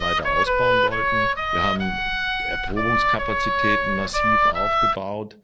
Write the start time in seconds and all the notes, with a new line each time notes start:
0.00 D#5
0.24 C#5
0.46 B4
0.90 C#5
1.35 D#5
1.79 F#5
2.76 D5
3.18 C#5
4.12 D5
4.54 E5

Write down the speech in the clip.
weiter ausbauen wollten. Wir haben Erprobungskapazitäten massiv aufgebaut